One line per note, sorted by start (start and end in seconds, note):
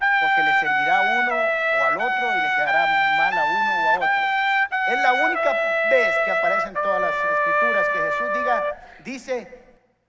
0.00 0.64 G5
0.64 1.30 F#5
1.30 1.98 E5
1.99 2.66 F#5
2.66 3.31 G5
3.31 3.98 A5
4.00 4.67 G5
4.71 5.35 F#5
5.35 6.70 E5
6.74 8.77 D5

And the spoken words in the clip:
porque le servirá a uno o al otro y le quedará mal a uno o a otro. Es la única vez que aparece en todas las escrituras que Jesús diga, dice,